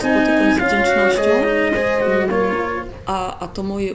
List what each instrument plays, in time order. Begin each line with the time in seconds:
0.00 tuba C4, cello D#4, horn D#5, trumpet G#5
0.58 tuba C#4, cello F4, horn C#5, trumpet F5
0.87 cello F#4
1.16 tuba G#3, cello G#4, trumpet D#5
1.43 cello D#4
1.73 cello G#4, horn C5
2.00 cello F#4
2.27 tuba A#3, cello F4, horn A#4, trumpet C#5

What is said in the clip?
spotykam z wdzięcznością, mm, a, a to moje